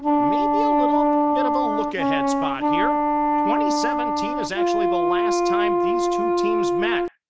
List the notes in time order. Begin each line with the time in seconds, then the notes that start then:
0.00 D4
1.93 C#4
2.56 D4
4.50 F4